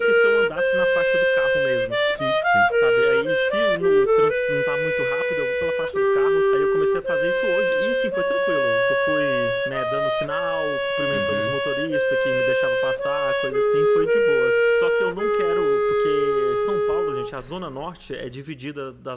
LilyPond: \new Staff \with { instrumentName = "clarinet" } { \time 4/4 \tempo 4 = 111 ais'4 c''2~ c''8 d''8 | dis''8 f''8 ais'4 c''8 d''8 g'8 a'8 | b'2. g'4~ | g'4 c''2 cis''4~ |
cis''2 dis''4 cis''4~ | cis''2 c''2 | cis''4 gis'4 ais'2 | gis'1 | }